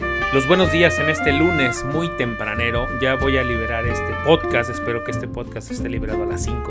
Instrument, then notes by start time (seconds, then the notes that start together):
trumpet
0.01 D5
0.60 D#5
1.17 F5
1.76 D5